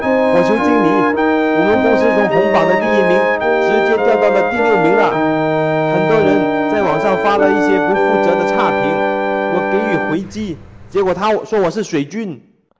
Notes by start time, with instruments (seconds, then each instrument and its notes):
0.00 tuba C4, trombone D#4, horn C5, trumpet G#5
0.56 tuba D4, trombone F4, horn A#4
1.13 trombone D#4, tuba D#4, trumpet G5
1.72 tuba C4, horn C5
2.00 trumpet G#5
2.28 tuba G3, horn C#5, trumpet A#5
2.81 tuba G#3, horn C5, trumpet G#5
3.40 tuba A#3, horn G4, trumpet G5
3.94 tuba G#3, horn C5, trumpet F5
4.54 tuba A#3, trombone D4, horn A#4
5.10 tuba D#3, trombone D#4, trumpet G5
6.21 tuba D4
6.79 tuba C#4, trombone E4, horn A4
7.36 trombone D4, tuba D4, trumpet F#5
7.92 tuba G3, horn B4, trumpet G5